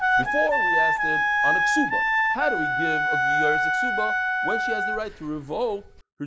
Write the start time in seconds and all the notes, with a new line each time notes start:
0.00 F#5
0.24 G#5
0.50 A5
0.97 G#5
1.89 A5
2.38 F#5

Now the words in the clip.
Before we asked it on a ksuba. How do we give a giyaris ksuba when she has the right to revoke her